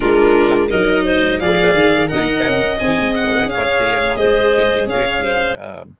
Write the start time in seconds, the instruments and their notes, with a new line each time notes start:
0.00 tuba G#3, viola D4, clarinet F4, violin A#4
0.68 tuba F#3, viola D#4, clarinet A#4, violin D#5
1.04 clarinet C5
1.39 tuba F3, viola G#4, clarinet D5, violin F5
1.73 tuba D#3
2.07 tuba D#4, viola A#4, clarinet D#5, violin F#5
2.45 tuba C#4
2.78 tuba C4, viola G#4, violin G#5
3.15 violin F#5
3.45 tuba C#4, clarinet C#5, violin F5
4.15 tuba G#3, clarinet C5, violin D#5
4.86 tuba C#4, clarinet C#5, violin F5
5.23 clarinet C5